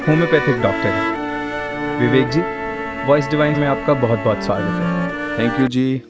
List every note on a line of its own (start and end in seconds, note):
0.00 0.57 B3
0.00 0.59 F#4
0.00 0.57 B4
0.00 0.57 D5
0.57 1.14 C#4
0.57 1.13 E4
0.57 5.38 A4
0.57 1.14 E5
1.13 2.27 D4
1.13 1.72 D4
1.13 2.27 F#5
1.73 2.27 D3
2.27 4.25 A3
2.27 4.55 C#4
2.27 4.54 E5
4.26 4.55 G3
4.54 5.09 F3
4.54 4.82 D4
4.54 5.67 D5
4.82 5.10 C#4
5.09 5.66 A#3
5.09 5.66 D4
5.42 5.67 G4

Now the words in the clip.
होम्योपैथिक डॉक्टर हैं। विवेक जी वॉइस डिवाइन में आपका बहुत बहुत स्वागत है। थैंक यू जी